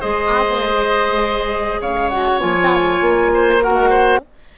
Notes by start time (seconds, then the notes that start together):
0.00 G#3 G#4 C5 D#5
1.80 C#3 C#5 F5
2.09 F#4 F#5
2.40 F3 F4 G#5
3.00 A#3
3.33 C5
3.61 F#4 A#4 F#5
3.89 C5